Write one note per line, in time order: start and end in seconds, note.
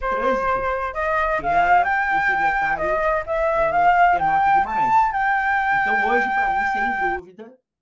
0.01 0.94 C5
0.94 1.40 D#5
1.42 1.84 F5
1.84 2.77 G5
2.77 3.23 D#5
3.26 3.71 E5
3.71 4.18 F5
4.18 4.65 G5
4.66 5.12 A5
5.12 7.19 G5